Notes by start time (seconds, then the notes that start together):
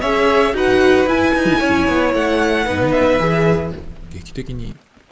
0.00 C#4 G#4 C#5 E5
0.52 D#4 F#4 B4 F#5
1.06 E4 G#5
1.34 D#4
1.59 C#4 C#5
1.88 B3
2.13 A3 F#5
2.65 B3 D#4 B4
2.91 E5
3.19 E3 G#4